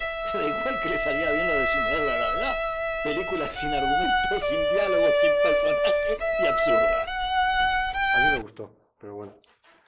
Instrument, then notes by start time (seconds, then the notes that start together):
violin
0.00 E5
3.55 F#5
4.41 D5
6.20 E5
7.06 F#5
7.93 G5